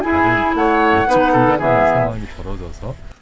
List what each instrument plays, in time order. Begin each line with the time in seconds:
0.00 clarinet E4, bassoon E4, oboe G#4, flute G#5
0.54 bassoon A3, oboe C#5, flute F#5
1.06 bassoon B3, clarinet D#4, oboe B4
1.32 oboe A4
1.58 bassoon E3, clarinet B3, oboe G#4, flute E5